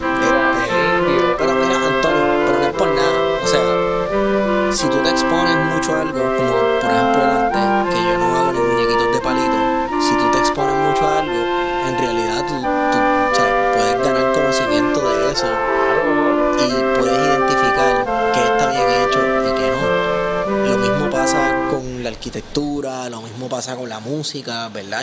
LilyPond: <<
  \new Staff \with { instrumentName = "flute" } { \time 4/4 \tempo 4 = 88 c''4. d''8 e''4 f''4 | e''4 d''2 c''4~ | c''4 e''4 f''4 g''8 a''8~ | a''8 ais''4 a''4 ais''4 g''8~ |
g''8 a''2 g''4 f''8~ | f''8 e''4 d''4 c''4 d''8~ | d''8 e''8 f''8 g''4 f''4. | e''4 d''2 c''4 | }
  \new Staff \with { instrumentName = "oboe" } { \time 4/4 g'4 a'8 b'8 c''4. b'8 | c''2 b'4 g'4~ | g'4 c''2 ais'8 c''8 | a'8 d''4 c''4 d''4 c''8~ |
c''2~ c''8 d''4.~ | d''8 c''4. b'8 a'4. | b'8 c''8 d''4. c''4 d''8~ | d''8 c''4. b'4 g'4 | }
  \new Staff \with { instrumentName = "clarinet" } { \time 4/4 e'4 f'4 g'4 f'4 | g'4 a'4 g'8 f'8 e'4~ | e'4 g'4 c'4 f'4~ | f'4. e'4 f'4 g'8~ |
g'8 f'2 d'4 g'8~ | g'4. f'8 g'8 a'8 g'8 f'8~ | f'8 g'2 a'4 g'8~ | g'4 a'4 g'8. f'16 e'4 | }
  \new Staff \with { instrumentName = "bassoon" } { \time 4/4 c'4 f4 c4 d4 | e4 f4 g4 c4~ | c4 c'8 ais8 a4 g8 f8~ | f8 ais4 c'4 d'4 e'8~ |
e'8 f'2 b4.~ | b8 c'4 d'8 e'8 f'8 e'8 d'8~ | d'8 c'4. b8 a4 b8 | c'4 f4 g4 c4 | }
>>